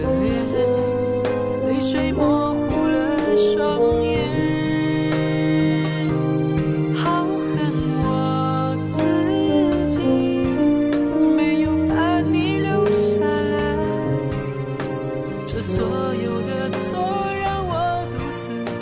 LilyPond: \new Staff \with { instrumentName = "tuba" } { \time 4/4 \tempo 4 = 111 c'4 b2 c'4 | d'4 dis'4 gis4 ais4 | dis1~ | dis1~ |
dis8 dis'4 d'4 c'4 d'8~ | d'8 dis'2 dis4 gis8~ | gis2 cis2~ | cis4 fis2. | }